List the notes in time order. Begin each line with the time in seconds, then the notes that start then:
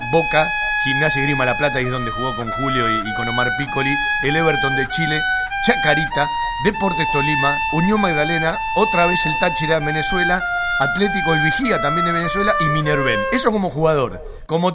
0.00 G#5
1.83 D#5
2.45 E5
3.04 F#5
3.66 G#5
4.27 G5
4.88 F#5
5.50 G5
6.10 A#5
6.73 A5
7.95 G5
8.52 A5
9.80 G5
10.39 F5
11.01 G5
11.62 E5
12.22 D5
12.83 C5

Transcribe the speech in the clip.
Boca, Gimnasia y Grima La Plata, y es donde jugó con Julio y, con Omar Piccoli, el Everton de Chile, Chacarita, Deportes Tolima, Unión Magdalena, otra vez el Táchira en Venezuela, Atlético El Vigía también de Venezuela y Minervem. Eso como jugador, como